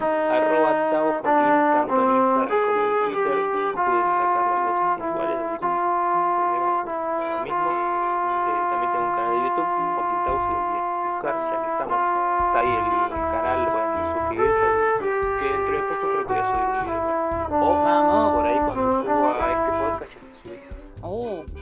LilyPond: \new Staff \with { instrumentName = "trombone" } { \time 4/4 \tempo 4 = 96 dis'2 d'4 c'4 | gis'4 g'4 f'2 | e'4 f'2 e'4 | f'1~ |
f'2 e'4 f'4~ | f'4 e'2 a'4 | g'2 fis'4 e'4 | d'2 c'8 d'8 e'4 | }